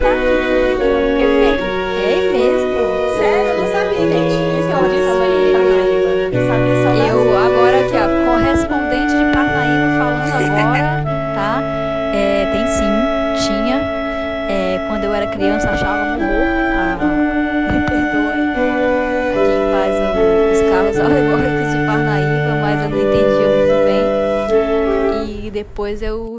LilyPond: <<
  \new Staff \with { instrumentName = "clarinet" } { \time 4/4 \tempo 4 = 76 b'4 cis''2 dis''4~ | dis''4 cis''2. | b'4 d''4 e''4 fis''4~ | fis''2 e''2~ |
e''2.~ e''8 fis''8~ | fis''8 g''4 fis''2~ fis''8~ | fis''8 e''2 fis''4.~ | fis''4 d''4 e''2 | }
  \new Staff \with { instrumentName = "violin" } { \time 4/4 fis'4. gis'8 ais'4 b'4~ | b'2 ais'2 | fis'4 b'4. a'4.~ | a'1~ |
a'1~ | a'2.~ a'8 b'8~ | b'4. a'2~ a'8~ | a'4 b'2 a'8 g'8 | }
  \new Staff \with { instrumentName = "viola" } { \time 4/4 dis'4 cis'4 fis'2 | gis'2 fis'2 | d'4 fis'4 e'4 d'4~ | d'2 cis'2~ |
cis'2.~ cis'8 d'8~ | d'8 e'4 d'2~ d'8~ | d'4. cis'4 d'4.~ | d'2. cis'4 | }
  \new Staff \with { instrumentName = "tuba" } { \time 4/4 b4 ais4 fis4 b8 ais8 | gis8 fis8 e4 fis2 | b,4 b4 cis'4 d'4 | d2 a2~ |
a2.~ a8 d'8~ | d'8 cis'4 d'2 b8~ | b8 g4 a4 d4.~ | d4 g2 a4 | }
>>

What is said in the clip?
daqui, se eu não me engano. Porque tem. É mesmo? Sério, eu não sabia tem, que tinha escola de samba em Parnaíba. Eu sabia só das... Eu, agora aqui, ó, correspondente de Parnaíba falando agora, tá? É, tem sim, tinha. É, quando eu era criança, achava um horror. Ah, me perdoa aí a quem faz o, os carros alegóricos de Parnaíba, mas eu não entendia muito bem. E depois eu